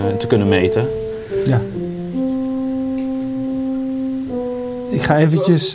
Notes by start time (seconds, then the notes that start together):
0.00 A#3
0.43 A3
1.29 G3
1.74 F3
2.12 C4
4.29 B3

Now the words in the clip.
te kunnen meten. Ja. Ik ga eventjes...